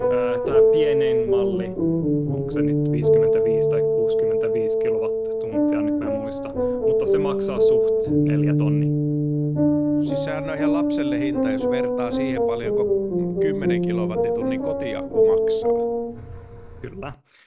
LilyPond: \new Staff \with { instrumentName = "tuba" } { \time 4/4 \tempo 4 = 119 b4 a4. g8 fis8 e8 | d8 cis8 d4 a2~ | a2. d'4 | cis'4 b8 a8 g4 a4 |
d2. d'4 | cis'4 d'4. c'8 b4 | c'8 ais8 gis8 g8 f8 g8 f4 | ais8 c'8 cis'4 a4 ais4 | }